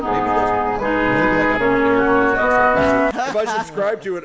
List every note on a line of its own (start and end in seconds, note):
0.00 0.80 G#2
0.00 0.78 B3
0.00 0.78 D#4
0.00 0.78 G#4
0.78 1.58 G#3
0.78 1.58 D#4
0.78 1.97 G#4
0.78 1.56 B4
1.58 2.36 A#3
1.58 2.36 C#4
1.58 2.37 C#5
1.97 3.11 F#4
2.36 2.72 B3
2.36 3.11 B3
2.36 2.74 D#5
2.72 3.11 C#4
2.72 3.11 E5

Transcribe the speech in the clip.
Maybe that's why because they're like I don't have to hear from this asshole if I if I subscribe to it.